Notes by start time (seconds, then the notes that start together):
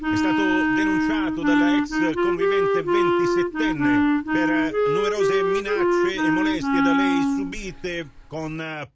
0.00 D#4
1.39 D4
1.87 D#4
2.13 F4
2.37 G4
2.83 F4
3.50 D#4
3.76 D4
4.23 D#4
4.70 G#4
5.15 G4
5.66 G#4
5.76 F4
6.13 D#4
6.58 C#4